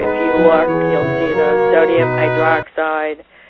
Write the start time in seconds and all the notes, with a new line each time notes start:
0.00 G#3 B3 D#4 B4
0.36 F#3
0.65 E3 G#4 C#5
0.99 C#3 E4
1.32 F#3 A#3 F#4
1.96 B2 D#4 B4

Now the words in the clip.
If you look, you'll see those sodium hydroxide,